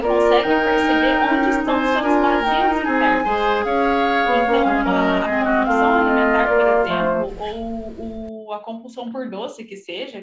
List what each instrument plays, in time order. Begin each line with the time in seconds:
0.00 bassoon A#3, clarinet F4, oboe A#4, flute D5
0.42 bassoon D#3, clarinet D#4, flute G5
0.82 bassoon D#4
1.22 bassoon C#4
1.64 bassoon C4, oboe C5, flute G#5
2.02 bassoon D4, clarinet F4, oboe A#4
2.43 bassoon D#4, clarinet D#4, flute G5
2.76 flute A#5
2.84 bassoon C4, oboe G#4, flute G#5
3.24 bassoon G#3, clarinet G#4, oboe C5
3.64 bassoon C#4, oboe C#5, flute F5
4.25 bassoon B3
4.47 bassoon A#3, clarinet C#4
4.65 bassoon G#3, oboe G#4
4.84 bassoon F#3, oboe A#4, flute D#5
5.26 bassoon G#3, clarinet C4, oboe G#4
5.44 oboe F#4
5.64 bassoon A3, oboe F4, flute F5
6.06 flute D#5
6.45 bassoon A#3, clarinet A#3, flute D5
6.85 bassoon F3, clarinet A3, flute C5